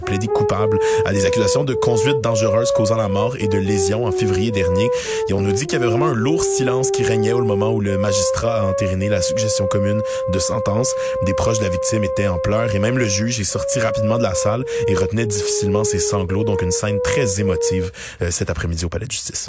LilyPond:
\new Staff \with { instrumentName = "horn" } { \time 4/4 \tempo 4 = 107 fis'8 gis'8 a'4 b'4 a'4 | cis''4. b'8 a'8 g'8 fis'4 | b'4 a'8 g'8 f'4 g'4~ | g'2 c''4 cis''4 |
c''1~ | c''1 | cis''4. c''8 ais'4 gis'4~ | gis'4 ais'4 b'4 ais'4 | }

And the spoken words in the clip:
plaidé coupable à des accusations de conduite dangereuse causant la mort et de lésion en février dernier. Et on nous dit qu'il y avait vraiment un lourd silence qui régnait au moment où le magistrat a entériné la suggestion commune de sentence. Des proches de la victime étaient en pleurs et même le juge est sorti rapidement de la salle et retenait difficilement ses sanglots. Donc une scène très émotive euh, cet après-midi au palais de justice.